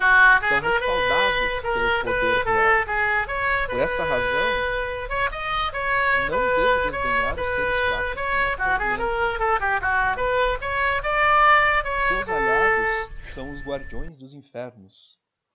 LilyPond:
\new Staff \with { instrumentName = "oboe" } { \time 4/4 \tempo 4 = 147 fis'4 gis'8 ais'8 b'2 | ais'4 b'4 a'4 gis'4 | cis''4 b'2.~ | b'8 cis''8 dis''4 cis''4. b'8~ |
b'4 cis''4 b'2 | cis''4 fis'8 gis'8 ais'4 a'8 g'8 | fis'4 b'4 cis''4 d''4~ | d''4 cis''4 a'2 | }